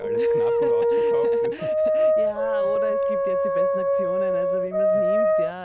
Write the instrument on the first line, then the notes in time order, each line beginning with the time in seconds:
horn
0.00 A#4
1.58 D#5
2.35 C#5
4.71 D#5